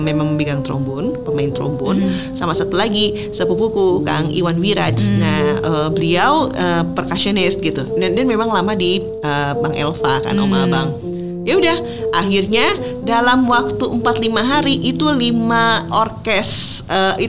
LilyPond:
\new Staff \with { instrumentName = "tuba" } { \time 4/4 \tempo 4 = 120 d'4 c'4 b8 a8 b4 | c'4 g8. gis4 a4 d16~ | d8. e4 a,4 a4 g16~ | g8. c'2 g4 a16~ |
a2. ais4 | a4 ais4 f4 ais4 | a8 g8 a8 b8 c'4 gis4 | a4 e2. | }